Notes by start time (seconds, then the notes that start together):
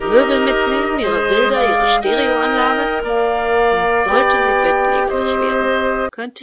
0.00 D#4 G4 A#4 D#5
1.01 G#3 G#4 C5
1.52 D5 F5
2.00 D#4 A#4 D#5 G5
3.04 A#3 D5 F5
4.06 B3 G4 G5
5.08 C4 C5 D#5